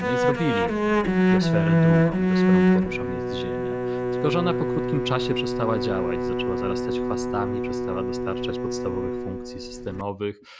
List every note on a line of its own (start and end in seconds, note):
0.00 0.35 B3
0.35 0.69 A#3
0.69 1.04 G#3
1.06 1.41 F#3
1.41 2.12 E3
2.12 2.84 F#3
2.84 9.99 B2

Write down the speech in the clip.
No i zrobili biosferę drugą, biosferą pierwszą jest Ziemia. Tylko, że ona po krótkim czasie przestała działać, zaczęła zarastać chwastami, przestała dostarczać podstawowych funkcji systemowych,